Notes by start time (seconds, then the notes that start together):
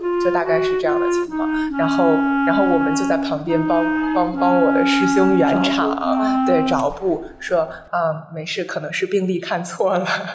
0.00 F4
0.42 F#4
0.83 F4
1.27 D#4
1.69 C#4
3.46 D#4
4.31 C#4
6.00 C4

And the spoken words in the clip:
就大概是这样的情况，然后，然后我们就在旁边帮帮帮我的师兄圆场，对，找补说，啊、没事，可能是病例看错了，